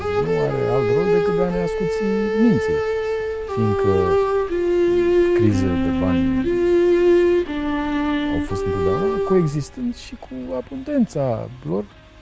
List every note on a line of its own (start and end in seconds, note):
0.00 0.25 G#4
0.25 0.49 A4
0.49 1.49 G#4
1.50 3.48 A4
3.48 4.48 G4
4.49 5.49 F4
5.50 6.44 C4
6.44 7.44 F4
7.47 8.47 D4
8.49 9.49 G4